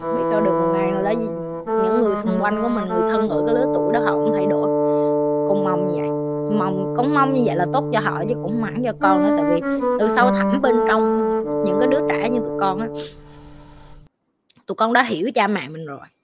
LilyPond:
\new Staff \with { instrumentName = "bassoon" } { \time 4/4 \tempo 4 = 147 e1 | a4 gis8 fis8 gis4 a4 | d1~ | d1~ |
d1~ | d2 d'4. cis'8 | b8 a8 g4 a2 | d1 | }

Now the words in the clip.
Biết đâu được một ngày nào đó những người xung quanh của mình, người thân ở cái lứa tuổi đó họ cũng thay đổi. Con mong như vậy. Mong, cũng mong như vậy là tốt cho họ chứ cũng mãn cho con nữa. Tại vì từ sâu thẳm bên trong những cái đứa trẻ như tụi con á, tụi con đã hiểu cha mẹ mình rồi.